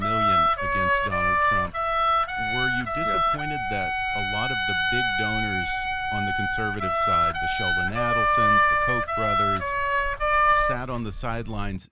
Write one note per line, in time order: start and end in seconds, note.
0.00 0.57 E5
0.57 1.10 C#5
1.10 1.67 D5
1.73 2.27 E5
2.27 2.83 F#5
2.85 3.38 E5
3.38 6.77 F#5
6.79 7.33 E5
7.33 7.90 F#5
7.95 9.06 D5
9.06 9.59 E5
9.59 10.16 C#5
10.19 10.76 D5